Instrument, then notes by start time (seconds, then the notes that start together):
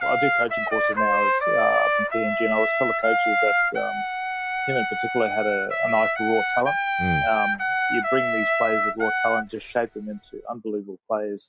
trumpet
0.00 F5
0.50 E5
0.70 D5
0.96 C5
1.40 D5
2.10 E5
3.02 F5
3.74 F#5
5.70 E5
6.16 F#5
6.65 G5
7.58 F#5
8.03 E5
8.99 F#5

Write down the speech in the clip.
Well, I do coaching courses now as, uh, up in PNG, and I always tell the coaches that um, him in particular had a, an eye for raw talent. Mm. Um, you bring these players with raw talent, just shape them into unbelievable players.